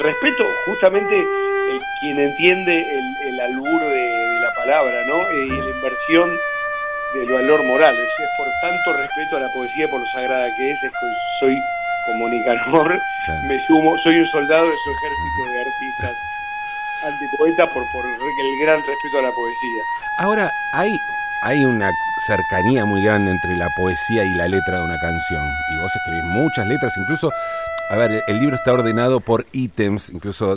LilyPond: \new Staff \with { instrumentName = "trumpet" } { \time 4/4 \tempo 4 = 66 b'4 g'4 g''2 | f''4 e''4 d''2 | dis''4 f''4 g''2 | f''2 g''2 |
ais''4 gis''2. | ais''2 gis''2 | a''4 gis''2 fis''4~ | fis''2 e''2 | }